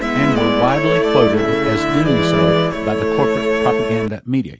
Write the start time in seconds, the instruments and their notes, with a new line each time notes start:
0.00 cello G#3, viola B3, violin E4 E5
0.35 violin D5
0.68 cello A3, viola A3, violin C#5
1.02 violin D5
1.36 cello C#3, violin E5
1.73 cello D3
2.03 cello E3, viola G#3, violin D5
2.71 cello A3, viola A3, violin C#5